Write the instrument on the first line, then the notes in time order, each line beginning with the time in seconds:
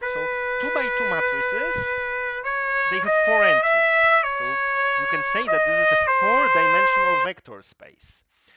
trumpet
0.01 B4
2.44 C#5
3.05 D#5
3.63 E5
4.23 C#5
5.47 D#5
6.07 C5